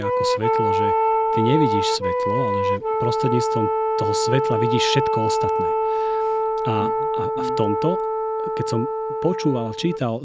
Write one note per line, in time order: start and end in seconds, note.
0.00 0.39 B4
0.39 1.99 A4
1.99 2.79 B4
2.80 10.00 A4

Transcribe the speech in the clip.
ako svetlo, že ty nevidíš svetlo, ale že prostredníctvom toho svetla vidíš všetko ostatné. A, a, a v tomto, keď som počúval, čítal